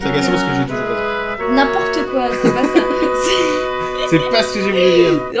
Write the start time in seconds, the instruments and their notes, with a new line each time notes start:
0.00 bassoon F#3, clarinet C#4, oboe A#4, flute F#5
0.68 bassoon G#3, clarinet G#4, oboe B4, flute E5
1.37 bassoon A#3, clarinet F#4, oboe C#5
2.06 bassoon B3, oboe B4, flute D#5